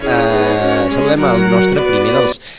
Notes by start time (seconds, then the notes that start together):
0.00 C#4 E4 G#4 C#5
0.27 B3 D#4
0.58 A#3 C#4 F#4
0.88 G#3 G#4
1.16 F#3 F#4 A#4 F#5
1.75 B3 B4 D5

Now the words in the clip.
Eh, saludem el nostre primer dels,